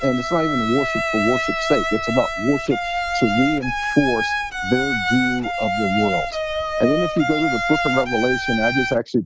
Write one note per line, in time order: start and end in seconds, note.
0.00 2.69 E5
2.70 3.60 F5
3.61 4.51 G#5
4.51 5.41 F#5
5.43 6.32 F5
6.32 7.19 D#5
7.19 8.06 F5
8.06 8.95 G5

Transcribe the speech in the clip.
And it's not even worship for worship's sake, it's about worship to reinforce their view of the world. And then if you go to the book of Revelation, I just actually